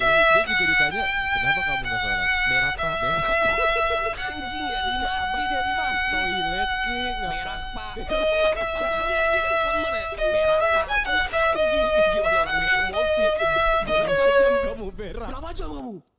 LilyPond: \new Staff \with { instrumentName = "violin" } { \time 4/4 \tempo 4 = 130 e''4 fis''4 g''2 | fis''2 e''2~ | e''4 fis''2.~ | fis''1~ |
fis''4. dis''4 e''4.~ | e''2 dis''4 e''8 gis''8 | fis''8 e''8 dis''4. e''8 fis''4 | dis''4 e''4 dis''8 cis''4. | }